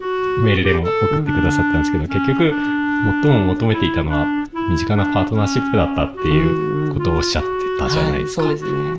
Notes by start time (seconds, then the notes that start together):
0.00 F#4
0.62 G4
0.81 A4
1.23 D4
2.05 C#4
2.47 D4
3.70 E4
4.05 D4
4.52 E4
4.91 D4
5.30 C#4
6.14 F#4
6.95 F4
7.35 F#4
8.36 F4
8.58 F#4